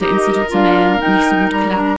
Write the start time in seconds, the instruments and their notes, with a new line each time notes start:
0.00 bassoon D#4, clarinet G4, oboe A#4, flute D#5
0.48 bassoon D4, clarinet F4, flute F5
0.98 clarinet D#4, bassoon D#4, flute G5
1.48 bassoon G3, flute A#5
1.73 clarinet D4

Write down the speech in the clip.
der institutionellen, nicht so gut klappt.